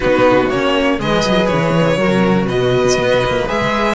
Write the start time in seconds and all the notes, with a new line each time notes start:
0.00 B3 D#4 F#4 B4
0.50 A#3 C#4 C#5
0.99 G#3 G#4 B4 D#5
1.24 F#3
1.46 E3 C#5
1.97 F#3 F#4 A#4
2.46 B2 B4 D#5
2.97 B3
3.25 A#3
3.47 G#3 G#4 E5